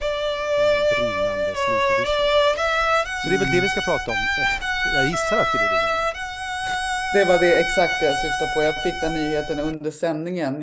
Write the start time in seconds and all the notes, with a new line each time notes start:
0.00 D5
1.54 C#5
2.04 D5
2.56 E5
3.05 F#5
4.08 G5
4.61 F#5
5.12 E5
6.14 F#5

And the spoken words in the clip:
eh, brinnande slutaudition. Så det är väl det mm. vi ska prata om. Jag gissar att det är det du menar. Det var det exakt det jag syftade på. Jag fick den nyheten under sändningen.